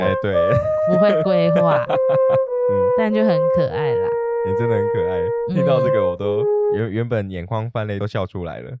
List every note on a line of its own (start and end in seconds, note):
0.00 0.29 C5
0.32 0.62 D5
0.62 1.24 D#5
1.24 1.86 D5
1.86 2.46 C5
2.46 3.08 B4
3.09 3.70 C5
3.70 5.54 A#4
5.54 6.16 C5
6.20 6.79 G#4